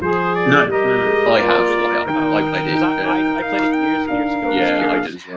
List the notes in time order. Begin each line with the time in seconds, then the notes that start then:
0.00 F3 G#4 C5
0.35 D5
0.65 G3 G4 A#4 D#5
1.02 G#3
1.37 A#3 F4 D5
2.05 D#3 D#4 G5
2.70 D#4
3.41 F5
3.72 G5
4.07 D4 F5
4.42 A#3 D4
4.72 G#4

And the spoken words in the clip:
No, no, no. I have. Oh, really? I, I, Oh, I played it. I, uh, I, I played it years and years ago. I'm Yeah, just I did as well.